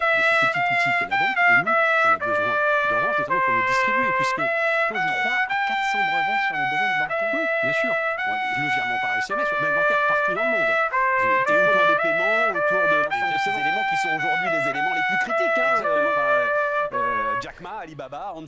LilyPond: \new Staff \with { instrumentName = "trumpet" } { \time 4/4 \tempo 4 = 110 e''4 f''4 g''8 f''8 e''4 | d''2 c''2 | e''4 fis''4 g''2 | fis''4 e''2 fis''4~ |
fis''4 d''2 e''4 | c''4 d''4 e''4 d''4 | g''2 fis''8 e''8 fis''4 | e''4 d''2 cis''4 | }